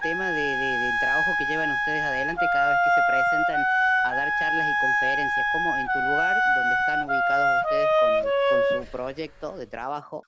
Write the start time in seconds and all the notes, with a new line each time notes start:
0.00 G#5
2.36 F5
3.51 F#5
4.10 G#5
5.86 F#5
7.07 F5
7.63 D#5
8.22 C#5